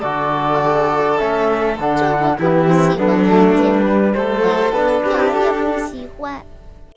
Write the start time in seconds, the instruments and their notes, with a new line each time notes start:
0.00 cello D3, trombone F#4, violin A4, flute D5
1.18 cello A3, trombone C#4, flute E5
1.79 cello D3, trombone D4, flute F#5
2.38 cello E3, trombone B3, violin E4, flute G4
2.67 trombone C4
2.97 cello F#3, trombone B3, violin D4, flute A4
3.29 trombone A3
3.55 cello G3, flute B4
3.85 trombone G3
4.14 cello A3, violin A4, flute C5
4.41 trombone F#3
4.72 cello B3, trombone D4, flute B4
5.03 cello C4, violin G4
5.32 cello D4, flute A4